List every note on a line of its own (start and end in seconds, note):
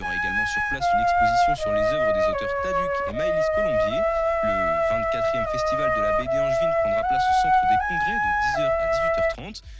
0.01 0.79 G#5
0.79 1.57 F5
1.57 2.32 D#5
2.32 3.10 C#5
3.12 3.89 D#5
3.89 5.45 E5
5.45 6.23 D#5
6.24 7.02 E5
7.02 7.80 F#5
7.80 8.54 G#5
8.54 9.32 E5